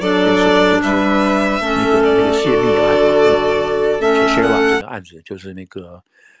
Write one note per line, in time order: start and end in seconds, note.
0.00 0.80 F#3
0.00 1.61 D4
0.00 0.81 A4
0.00 0.80 D5
0.82 1.60 G3
0.82 1.61 B4
0.82 2.02 E5
1.60 2.40 A3
1.60 2.42 C#4
1.60 4.81 A4
2.03 4.00 D5
2.42 3.99 D3
2.42 4.00 F#4
3.99 4.79 A3
3.99 4.80 C#4
3.99 4.41 E5
4.42 4.81 F#5